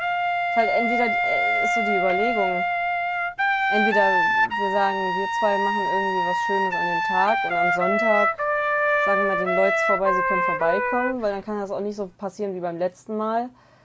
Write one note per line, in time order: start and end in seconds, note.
0.00 3.33 F5
3.37 3.91 G5
3.91 4.47 A5
4.50 6.71 A#5
6.71 7.26 A5
7.27 7.50 G5
7.50 7.78 F5
7.79 8.35 E5
8.38 9.45 D5
9.45 10.01 E5
10.04 10.60 C5
10.60 11.15 B4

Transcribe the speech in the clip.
Ist halt entweder, äh, ist so die Überlegung. Entweder wir sagen, wir zwei machen irgendwie was Schönes an dem Tag und am Sonntag sagen wir den Leuten vorbei, sie können vorbeikommen, weil dann kann das auch nicht so passieren wie beim letzten Mal,